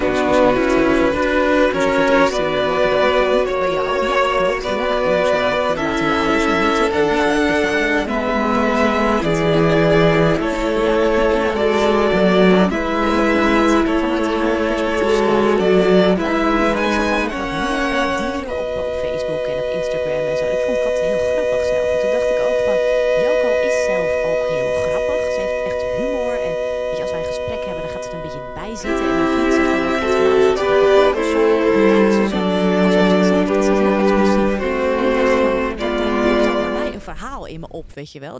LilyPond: <<
  \new Staff \with { instrumentName = "violin" } { \time 4/4 \tempo 4 = 52 b'4. cis''8 d''4 cis''4 | d''4 e''4 fis''4 e''4 | d''4 cis''4 d''4 e''4 | cis''4. d''8 e''8 gis''8 fis''4 |
dis''1~ | dis''1~ | dis''4 e''4. d''8 c''4 | d''4 b'4 c''4 d''4 | }
  \new Staff \with { instrumentName = "violin" } { \time 4/4 fis'4 b'8 ais'8 b'4 cis''4 | b'4 a'2 b'4 | gis'4 a'2 b'4 | a'2 b'4 cis''4 |
b'1~ | b'1~ | b'4 g'4 a'8 b'8 e'4 | a'4 g'4 fis'4 f'4 | }
  \new Staff \with { instrumentName = "viola" } { \time 4/4 d'8 e'8 fis'2.~ | fis'4 e'4 d'4 b4 | e'2 fis'4 e'4~ | e'4 fis'4 e'8 dis'8 cis'4 |
fis'1~ | fis'1~ | fis'4 e'4 fis'8 g'8 a'4 | d'2 c'4 b4 | }
  \new Staff \with { instrumentName = "cello" } { \time 4/4 b8 cis'8 d'8 cis'8 b4 ais4 | b4 cis'4 d'4 gis4 | e4 a4 gis8 fis8 gis4 | a4 gis8 fis8 gis4 ais4 |
b1~ | b1~ | b4 c'4. b8 a8 g8 | fis4 g4 a4 gis4 | }
>>